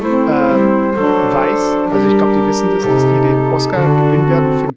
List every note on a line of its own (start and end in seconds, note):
0.00 0.47 A3
0.00 0.95 C4
0.00 0.94 E4
0.00 1.90 C5
0.47 0.94 G3
0.94 1.89 F#3
0.94 2.81 D4
0.94 1.87 A4
1.89 2.83 G3
1.89 3.74 G4
1.89 2.82 A#4
2.81 3.75 C3
2.81 3.75 D#4
2.81 4.70 A4
3.74 4.69 D3
3.74 4.24 D4
3.74 4.68 F#4
4.24 4.70 C4